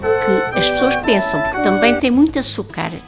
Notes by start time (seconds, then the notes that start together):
0.00 A3 A4 C5 F#5
0.51 B3 G4 D5 G5
0.78 F#4
1.02 C#4 E4 E5 A5
1.52 D4 F#4 D5 F#5
1.80 G4